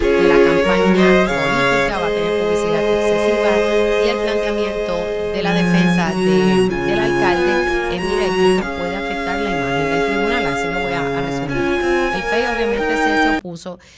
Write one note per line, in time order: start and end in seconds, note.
0.00 0.64 C#4
0.00 0.62 F4
0.00 0.62 G#4
0.00 0.97 C#5
0.62 1.28 F#3
0.62 1.26 F#4
0.62 0.94 A#4
0.95 1.27 C5
0.95 1.26 D#5
1.26 1.90 C#3
1.26 6.04 G#4
1.26 1.91 C#5
1.26 1.90 F5
1.90 5.40 G#3
1.90 5.41 C5
1.90 5.43 D#5
5.40 6.04 F3
5.40 13.39 C#5
5.40 6.05 G#5
6.05 6.69 F#3
6.05 6.69 F#4
6.05 6.69 A#5
6.69 7.33 C#3
6.69 7.96 F4
6.69 7.97 G#5
7.34 7.66 B3
7.67 7.99 A#3
7.97 8.28 G#3
7.97 8.62 F#4
7.97 8.61 A#5
8.28 8.60 F#3
8.61 10.84 C#4
8.61 11.50 G#4
8.61 11.48 F5
10.84 11.47 C#3
11.47 11.79 C#4
11.47 12.13 F4
11.47 12.77 G#5
11.81 12.12 C4
12.12 12.76 A#3
12.12 13.39 A#4
12.77 13.39 D#4
12.77 13.39 G5